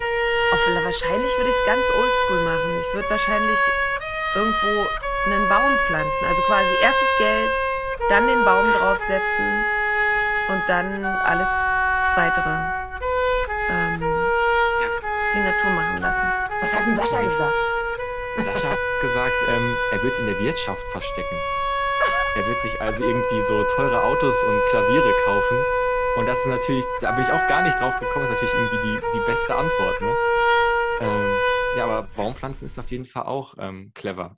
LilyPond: \new Staff \with { instrumentName = "oboe" } { \time 4/4 \tempo 4 = 60 ais'4 b'2 cis''4 | dis''4 cis''4 c''2 | ais'4 gis'2 fis'4~ | fis'4 b'8 gis'8 ais'4 gis'4 |
fis'8 gis'8 ais'4 b'2~ | b'4 cis''2 b'4~ | b'2. fis'4 | b'4 ais'8 b'8 ais'4 b'4 | }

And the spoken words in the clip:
auf, wahrscheinlich würde ich es ganz oldschool machen. Ich würde wahrscheinlich irgendwo einen Baum pflanzen. Also quasi erstes Geld, dann den Baum draufsetzen und dann alles weitere ähm, ja. die Natur machen lassen. Was hat denn Sascha gesagt? Sascha hat gesagt, ähm, er wird es in der Wirtschaft verstecken. Er wird sich also irgendwie so teure Autos und Klaviere kaufen. Und das ist natürlich, da bin ich auch gar nicht drauf gekommen, ist natürlich irgendwie die, die beste Antwort, ne? Ähm, ja, aber Baumpflanzen ist auf jeden Fall auch ähm, clever.